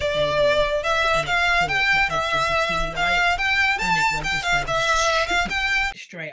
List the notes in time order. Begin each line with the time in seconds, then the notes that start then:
0.00 D5
0.83 E5
1.26 F5
1.68 G5
2.09 E5
2.96 F5
3.37 G5
3.78 A5
4.23 G5
4.42 F5
4.67 E5
5.26 F5
5.49 G5